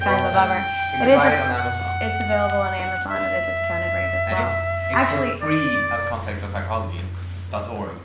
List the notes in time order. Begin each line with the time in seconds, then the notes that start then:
0.00 G5
1.56 F#5
3.08 E5
5.40 D5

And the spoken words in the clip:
kind of a bummer. You It can is buy a- it on Amazon. It's available on Amazon at a discounted rate as And well. it's, it's Actually- for free at contextualpsychology.org,